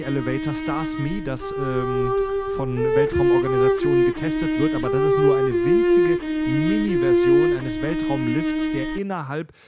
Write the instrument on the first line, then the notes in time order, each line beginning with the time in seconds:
viola
0.01 D#4
1.39 G4
2.76 A4
3.12 F4
3.44 G4
3.79 F4
4.15 D#4
4.83 G4
5.50 F4
6.21 D#4
6.88 F4
7.60 D#4